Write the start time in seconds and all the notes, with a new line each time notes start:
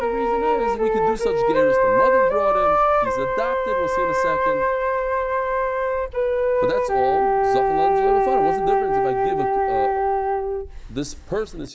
0.00 A#4
0.78 A4
1.19 A#4
1.54 C5
2.30 D5
3.04 C5
6.13 B4
6.88 G4